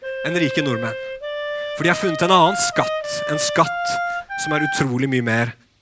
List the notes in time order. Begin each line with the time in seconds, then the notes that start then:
0.02 C5
1.20 D5
1.79 D#5
2.44 F5
2.72 D#5
3.01 D5
3.62 F5
4.28 G5